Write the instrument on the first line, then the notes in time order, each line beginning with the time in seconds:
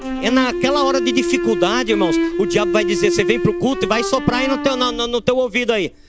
viola
0.00 C4
0.50 F4
1.88 E4
2.30 F4
3.71 F#4
3.91 G4
4.14 D4